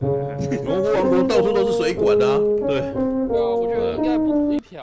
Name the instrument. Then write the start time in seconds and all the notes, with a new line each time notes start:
tuba
0.01 C#3
0.66 C#4
1.01 C4
1.30 A#3
1.96 G#3
2.61 C#4
2.95 C4
3.29 A#3
3.97 D#4
4.29 D4